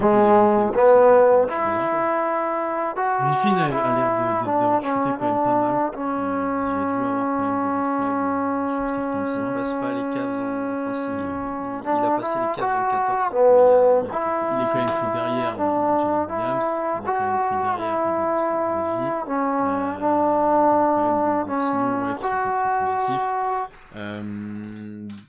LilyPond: \new Staff \with { instrumentName = "trombone" } { \time 4/4 \tempo 4 = 81 gis4 b4 e'2 | fis'4 e'4 d'8 cis'8 d'4 | cis'1~ | cis'1 |
d'8 e'8 fis'4 b4 e'4~ | e'4 d'4 e'4 fis'4 | e'2 cis'4 d'4~ | d'4 cis'4 fis'2 | }